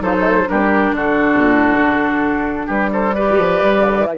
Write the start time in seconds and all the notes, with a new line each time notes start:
0.00 F#3 D#4 A4 C5
0.45 G3 D4 G4 A#4
0.92 D3 F#4 A4
2.66 G3 G4 B4
2.92 A4 C5
3.14 G4 B4 D5
3.37 F3
3.61 G3